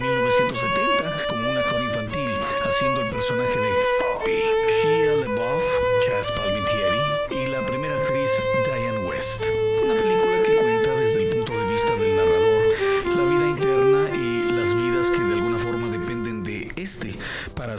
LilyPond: \new Staff \with { instrumentName = "violin" } { \time 4/4 \tempo 4 = 115 b'4 cis''4 d''2 | cis''2 b'2 | a'2 b'2 | d''2 c''2~ |
c''2 a'2~ | a'2 ais'4 a'4~ | a'8 g'8 f'4 g'4 f'4~ | f'1 | }